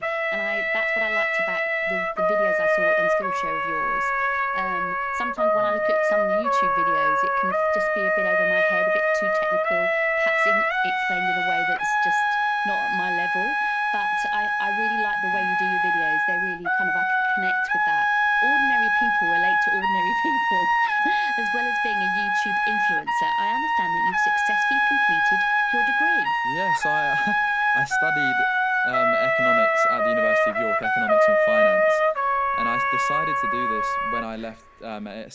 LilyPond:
\new Staff \with { instrumentName = "trumpet" } { \time 4/4 \tempo 4 = 56 e''2 dis''4 cis''4~ | cis''4 dis''4 cis''4 dis''4~ | dis''4 e''4 fis''4 gis''4~ | gis''2.~ gis''8 fis''8~ |
fis''8 gis''2 ais''4 gis''8~ | gis''4. ais''4 gis''4.~ | gis''8 ais''8 gis''4 fis''4 e''4 | dis''8 e''16 fis''16 dis''4 cis''2 | }